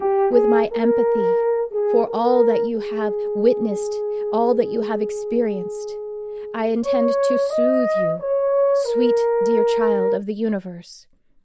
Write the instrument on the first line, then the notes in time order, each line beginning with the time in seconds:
horn
0.00 G4
0.32 G#4
0.70 A#4
1.71 G#4
2.06 A#4
2.73 G#4
6.82 C#5
7.49 D#5
8.19 C#5
8.85 A#4